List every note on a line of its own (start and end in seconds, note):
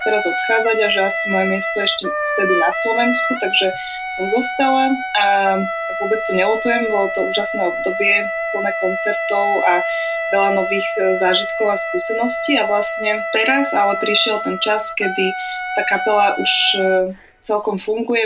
0.00 0.64 F#5
0.64 2.01 E5
2.03 2.71 D5
2.71 3.36 E5
3.36 5.40 F#5
5.44 14.99 E5
15.00 17.05 F#5